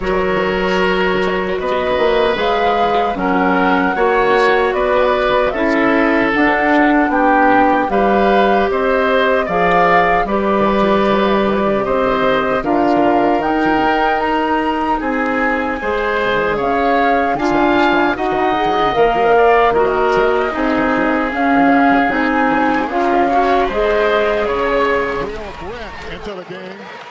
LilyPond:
<<
  \new Staff \with { instrumentName = "flute" } { \time 4/4 \tempo 4 = 76 cis''2 dis''4 f''4 | fis''2 d''4 e''4 | fis''4 g''4 f''4 dis''4 | f''4 d''2 dis''4 |
f''4 g''4 ais''4 gis''4~ | gis''4 f''4 gis''4 fis''4 | f''4 dis''2 f''4 | gis''4 f''4 dis''4 cis''4 | }
  \new Staff \with { instrumentName = "oboe" } { \time 4/4 ais'2 b'2 | ais'4 cis''4 b'4 a'4~ | a'4 g'4 b'4 c''4 | d''4 b'2 c''4 |
ais'2. gis'4 | c''4 cis''4 f''4 dis''4~ | dis''8 d''8 ais'4 gis'2~ | gis'4. cis''8 c''4 cis''4 | }
  \new Staff \with { instrumentName = "clarinet" } { \time 4/4 fis'2. gis'4 | cis'4 fis'2 e'4 | d'2 g'2 | gis'4 g'2. |
f'4 dis'2. | gis'2 f'4 fis'8 gis'8 | ais'4 fis'4 dis'4 cis'4 | dis'4 f'8 fis'8 gis'2 | }
  \new Staff \with { instrumentName = "bassoon" } { \time 4/4 fis2 b8 ais8 gis4 | fis4 ais4 b4 cis'4 | d'4 b4 g4 c'4 | f4 g2 c'4 |
d'4 dis'2 c'4 | gis4 cis'4 d'4 dis'4 | ais2 c'4 cis'4 | c'4 cis'4 gis4 cis4 | }
>>